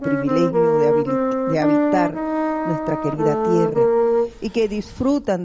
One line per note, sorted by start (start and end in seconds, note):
0.00 0.26 C#4
0.26 0.51 C4
0.51 1.05 A#3
1.05 1.58 C4
1.58 2.11 D4
2.13 3.17 D#4
3.17 3.70 A3
3.74 4.27 A#3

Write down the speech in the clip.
privilegio de, de habitar nuestra querida tierra y que disfrutan